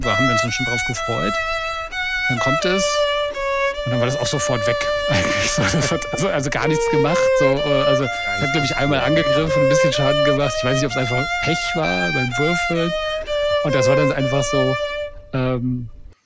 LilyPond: \new Staff \with { instrumentName = "violin" } { \time 4/4 \tempo 4 = 127 e''4 fis''4 e''2 | fis''4 e''8 d''4. cis''4 | d''1~ | d''2 ais'4 c''4 |
d''4 f''2 d''4 | c''4 d''4 dis''4 f''4~ | f''4 g''4 f''4 dis''4 | d''4 c''4 d''2 | }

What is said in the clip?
Da haben wir uns dann schon drauf gefreut. Dann kommt es und dann war das auch sofort weg. So, das hat also, also gar nichts gemacht. So, also es hat, glaube ich, einmal angegriffen, ein bisschen Schaden gemacht. Ich weiß nicht, ob es einfach Pech war beim Würfeln. Und das war dann einfach so, ähm,